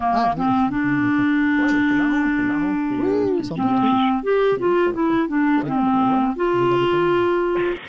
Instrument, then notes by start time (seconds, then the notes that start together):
clarinet
0.00 A#3
0.36 C4
0.70 D4
3.55 C4
4.23 G4
4.58 F4
4.93 E4
5.27 D4
5.66 C4
6.36 F4